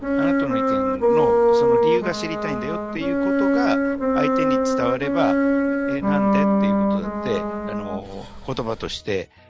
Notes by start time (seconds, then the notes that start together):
0.00 C#4
0.48 C4
1.00 A#3
2.00 G#3
2.98 C#4
3.99 C4
5.00 C#4
6.01 G3
7.00 G#3